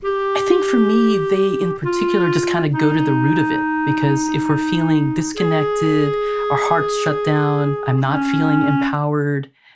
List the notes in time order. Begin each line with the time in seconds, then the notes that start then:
0.02 G4
1.82 F4
2.70 D#4
5.34 G#4
8.06 C#4